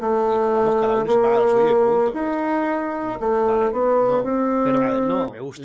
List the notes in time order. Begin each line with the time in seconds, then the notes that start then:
0.00 A3
1.06 A#3
2.13 D#4
3.20 A3
3.72 B3
4.23 C4